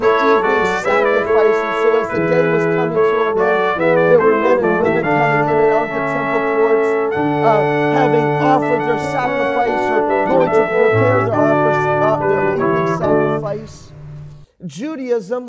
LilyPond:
<<
  \new Staff \with { instrumentName = "trumpet" } { \time 4/4 \tempo 4 = 143 cis''4 d''4 e''8 d''8 cis''4~ | cis''4 b'2 cis''4 | d''4 e''8 d''8 c''4 d''8 e''8 | f''4 e''2.~ |
e''4 fis''2.~ | fis''8 e''8 fis''2. | e''8 fis''16 g''16 e''2 d''4~ | d''4 b'4 cis''4 d''4 | }
  \new Staff \with { instrumentName = "horn" } { \time 4/4 a'2 b'4 a'4~ | a'4 gis'2 a'4~ | a'4 gis'4 e'4 f'8 g'8 | a'1~ |
a'1~ | a'2 cis''4 fis'4 | b'8 g'8 a'4. g'8 fis'4~ | fis'4 g'2 fis'4 | }
  \new Staff \with { instrumentName = "trombone" } { \time 4/4 e'4 fis'4 e'2~ | e'1 | fis'4 b4 c'8 b8 a4 | d'2 cis'2~ |
cis'4 d'2.~ | d'2 cis'4 d'4~ | d'4. b8 cis'4 d'4~ | d'2 e'4 a4 | }
  \new Staff \with { instrumentName = "tuba" } { \time 4/4 a4 gis8 fis8 gis4 a4~ | a4 e2 a4 | fis4 e4 a8 g8 f8 e8 | d4 a2.~ |
a4 d2. | d'4. cis'8 b8 ais8 b8 a8 | g8 e8 a4 a,4 d4~ | d4 g8 fis8 e4 d4 | }
>>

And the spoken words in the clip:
the evening sacrifice. And so, as the day was coming to an end, there were men and women coming in and out of the temple courts uh, having offered their sacrifice or going to prepare their, offers, uh, their evening sacrifice. Judaism,